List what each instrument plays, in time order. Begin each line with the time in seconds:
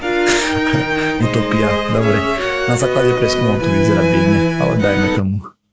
0.00 cello D4, viola F4, violin A#4 F5
0.40 cello D#4, viola D#4, violin G5
0.79 cello D#3
1.19 cello G#3, violin C5 D#5
1.60 viola G#4
1.98 cello C#4, violin C#5 E5
2.37 cello A#3, viola F#4, violin F#5
2.79 cello B3, violin B4 D#5
3.19 cello B2
3.60 cello E3, viola E4, violin G#5
4.79 cello B3, viola D#4, violin F#5
4.98 violin A4